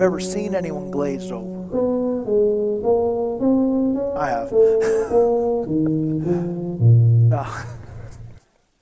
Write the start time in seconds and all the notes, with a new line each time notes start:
0.00 F#3
1.72 B3
2.25 G#3
2.83 A#3
3.39 C4
3.94 C#4
4.51 A3
5.10 A#3
5.66 D#3
6.24 F3
6.79 A#2